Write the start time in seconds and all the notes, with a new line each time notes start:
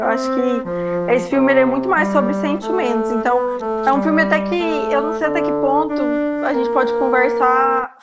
0.01 C4
0.64 F3
1.29 C3
1.95 G3
2.60 A3
3.26 B3
3.59 A3
3.92 G3
4.58 A3
5.20 D3
5.88 D4
6.52 A#3